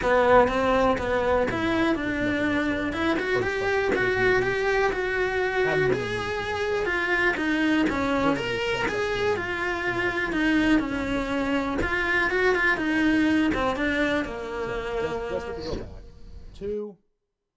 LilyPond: \new Staff \with { instrumentName = "cello" } { \time 4/4 \tempo 4 = 122 b4 c'4 b4 e'4 | d'2 e'8 fis'8 g'4 | fis'4 g'4 fis'2 | gis'2 f'4 dis'4 |
cis'4 ais'4 gis'4 f'4~ | f'4 dis'4 cis'2 | f'4 fis'8 f'8 dis'4. c'8 | d'4 ais2. | }